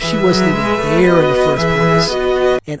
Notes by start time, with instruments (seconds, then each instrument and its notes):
0.00 cello E3, viola G#4, violin B4 E5
0.27 cello F#3
0.52 cello G#3
0.77 cello A3
1.04 cello B3, viola F#4, violin D#5
1.56 cello E3, viola G#4, violin E5
2.07 cello B3, viola F#4, violin D#5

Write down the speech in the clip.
she wasn't even there in the first place and